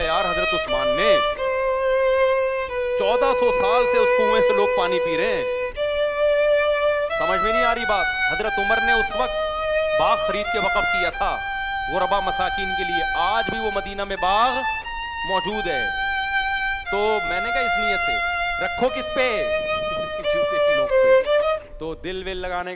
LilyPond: \new Staff \with { instrumentName = "violin" } { \time 4/4 \tempo 4 = 89 dis''4 d''4 c''2 | b'1~ | b'8 d''2 e''4 fis''8~ | fis''8 g''4 dis''2 f''8~ |
f''8 g''2.~ g''8~ | g''4 a''4 ais''4 g''4~ | g''4 f''2. | dis''2 d''4 c''8 d''16 dis''16 | }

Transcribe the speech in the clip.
یار حضرت عثمان نے چودہ سو سال سے اس کنویں سے لوگ پانی پی رہے ہیں سمجھ میں نہیں آ رہی بات حضرت عمر نے اس وقت باغ خرید کے وقف کیا تھا وہ ربا مساکین کے لیے آج بھی وہ مدینہ میں باغ موجود ہے تو میں نے کہا اس نیت سے رکھو کس پہ جوتے کی نوک پہ تو دل ول لگانے